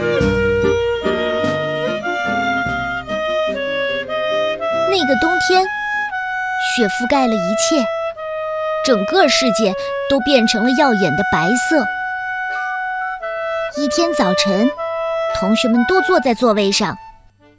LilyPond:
\new Staff \with { instrumentName = "clarinet" } { \time 4/4 \tempo 4 = 118 ais'2 dis''2 | f''2 dis''4 cis''4 | dis''4 e''8. fis''4~ fis''16 gis''4 | fis''2 e''2 |
dis''2 e''4 cis''4 | fis''1~ | fis''2 e''4 d''4~ | d''4 e''2 fis''4 | }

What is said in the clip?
那个冬天，雪覆盖了一切，整个世界都变成了耀眼的白色。一天早晨，同学们都坐在座位上，